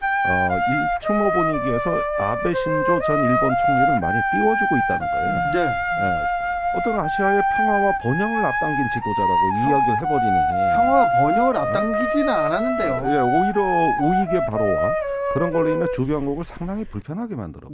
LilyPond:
\new Staff \with { instrumentName = "flute" } { \time 4/4 \tempo 4 = 120 g''4 f''4 dis''4 d''4~ | d''4 c''4 dis''4 f''4 | g''2 f''2~ | f''2 g''2 |
gis''2 ais''4 gis''4 | fis''4 f''2 dis''4~ | dis''4 e''4 fis''4 gis''4 | fis''8 e''8 dis''4 cis''4 b'4 | }